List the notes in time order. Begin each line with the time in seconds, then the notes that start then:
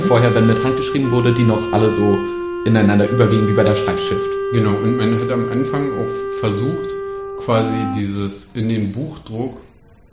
0.00 G4
1.00 F4
3.01 G4
7.51 C4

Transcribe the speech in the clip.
vorher, wenn mit Hand geschrieben wurde, die noch alle so ineinander übergingen wie bei der Schreibschrift. Genau, und man hat am Anfang auch versucht, quasi dieses in den Buchdruck,